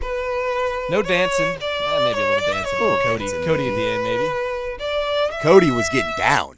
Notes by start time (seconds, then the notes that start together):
0.01 B4
1.04 C#5
1.60 D5
2.14 C#5
2.39 D5
2.52 E5
2.64 C#5
3.19 B4
4.79 D5
5.31 E5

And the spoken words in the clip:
no dancing. Eh, maybe a little dancing. A little from Cody. dancing, Cody at the end, maybe. Cody was getting down.